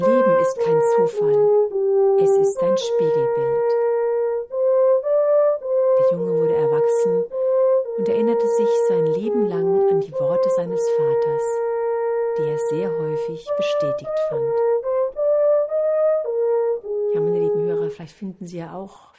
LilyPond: \new Staff \with { instrumentName = "horn" } { \time 4/4 \tempo 4 = 107 c''4 ais'4 gis'4 g'4~ | g'8 c''8 ais'2. | c''4 d''4 c''4 ais'4~ | ais'4 c''4 ais'2~ |
ais'8 gis'8 g'4 c''4 ais'4~ | ais'1 | d''4 dis''8 ais'4 c''8 d''4 | dis''4 ais'4 gis'2 | }